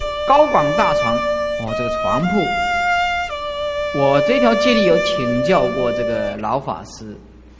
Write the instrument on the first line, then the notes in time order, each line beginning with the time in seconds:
violin
0.00 D5
1.68 D#5
2.22 F5
3.29 D5